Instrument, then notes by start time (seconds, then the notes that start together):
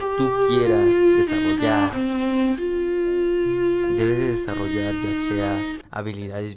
viola
0.00 G4
0.63 F4
1.27 D#4
1.57 D4
1.92 C4
2.57 F4
4.48 D#4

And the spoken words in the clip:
tú quieras desarrollar, debes de desarrollar ya sea habilidades